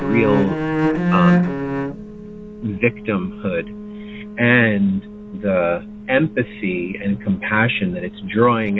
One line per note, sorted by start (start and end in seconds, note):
0.00 0.47 C#3
0.47 0.95 D#3
0.96 1.44 F3
1.46 1.90 C#3
1.90 8.68 G#3